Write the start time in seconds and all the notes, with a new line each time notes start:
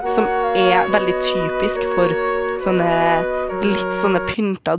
0.00 A#3 F#4 C#5 F#5
0.43 F5
0.87 B3 D#5
1.33 B4
1.73 A#3 C#5
2.59 B3 B4 D#5
3.48 F#3 A#4 C#5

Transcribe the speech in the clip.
Som er veldig typisk for sånne litt sånne pynta